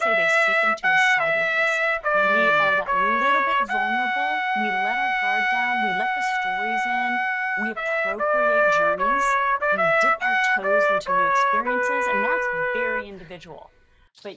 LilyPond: \new Staff \with { instrumentName = "trumpet" } { \time 4/4 \tempo 4 = 147 e''2 fis''4 e''4~ | e''4 d''2 cis''4~ | cis''4 fis''2.~ | fis''1~ |
fis''2. e''4 | d''2 cis''4. d''8 | e''4 fis''4 d''4 cis''4~ | cis''8 b'2.~ b'8 | }